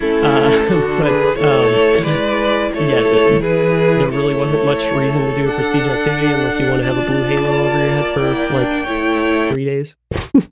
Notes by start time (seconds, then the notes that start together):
0.00 A3 C#4 E4 A4
0.66 D3 D4 F#4
1.02 G#4 B4
1.35 A3 E4 A4 C#5
2.02 G#3 B4 D5
2.73 A3 A4 C#5
3.40 E3 G#4 B4
4.09 A3 A4 C#5
5.44 D4 F#5
6.82 F4 D5 A5
7.50 A#3
8.17 E4 G5
8.52 D4
8.83 A3 E4 C#5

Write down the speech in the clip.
Uh, but um, yeah, there really wasn't much reason to do a prestige activity unless you want to have a blue halo over your head for like three days.